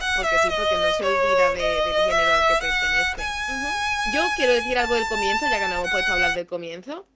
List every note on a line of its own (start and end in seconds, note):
0.00 0.23 F#5
0.23 0.49 E5
0.49 1.02 D#5
1.02 1.55 C#5
1.59 2.10 D#5
2.10 2.61 E5
2.61 3.14 F#5
3.18 4.77 G#5
4.77 5.83 A5
5.83 6.36 F#5